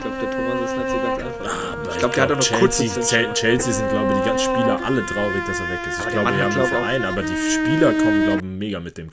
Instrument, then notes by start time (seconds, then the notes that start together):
cello
0.00 C4
1.20 A#3
3.60 C4
4.78 F4
7.19 D#4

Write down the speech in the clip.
glaube, der Thomas ist nicht so ganz einfach. Ah, ich glaube, der hat auch noch Chelsea, kurze Chelsea sind, glaube ich, die ganzen Spieler alle traurig, dass er weg ist. Ich glaube, wir haben einen Verein, aber die Spieler kommen, glaube ich, mega mit dem